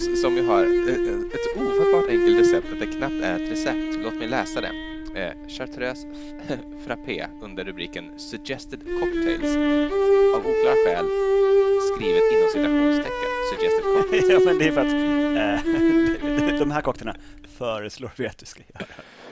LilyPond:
\new Staff \with { instrumentName = "viola" } { \time 4/4 \tempo 4 = 115 f'2~ f'8 ais'8 g'4 | f'4 dis'2.~ | dis'2 d'2~ | d'1~ |
d'4 f'8 e'8 d'4 g'4 | a'4 g'2 a'4 | d'4 b'4 a'8 g'8 fis'4 | d'2 e'4 d'4 | }